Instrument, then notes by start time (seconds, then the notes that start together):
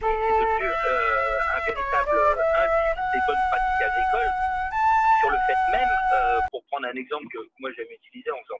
flute
0.01 A4
0.59 E5
1.75 C#5
2.05 D5
2.36 E5
2.95 F#5
4.71 A5
5.29 F#5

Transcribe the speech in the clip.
dit, c'est devenu euh, un véritable euh, indice des bonnes pratiques agricoles sur le fait même, euh, pour prendre un exemple que moi j'aime utiliser en faisant